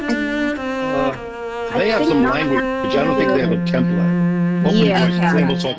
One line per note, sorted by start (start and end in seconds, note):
0.00 0.56 D4
0.56 1.13 C4
1.14 2.27 A#3
2.28 3.40 C4
3.40 5.66 F3